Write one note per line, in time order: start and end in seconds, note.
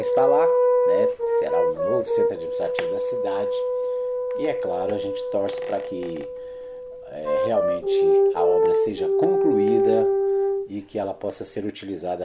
0.00 1.15 B4
1.19 1.46 A#4
1.46 1.75 B4
1.75 2.04 C#5
2.06 2.34 A#4
2.34 7.24 B4
7.24 7.52 C5
7.53 7.82 D5
7.82 8.35 G4
8.35 8.93 A4
8.96 10.69 G4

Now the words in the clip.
está lá, né? será um novo centro administrativo da cidade e é claro, a gente torce para que é, realmente a obra seja concluída e que ela possa ser utilizada